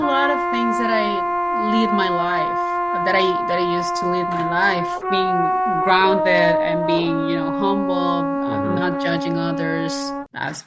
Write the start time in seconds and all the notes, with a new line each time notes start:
0.00 F4
5.00 F#4
6.01 D#4
7.04 C#4